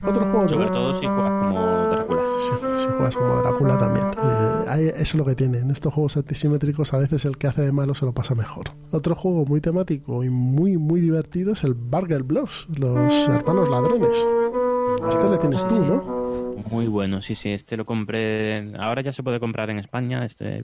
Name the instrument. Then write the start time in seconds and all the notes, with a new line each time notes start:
bassoon
0.02 G3
0.53 F#3
1.02 G3
1.53 A3
2.07 B3
2.60 C4
3.12 B3
3.61 G3
4.15 A3
4.64 D3
12.93 D4
13.43 B3
13.99 A#3
14.50 B3
14.99 E3
15.52 F#3
16.04 B2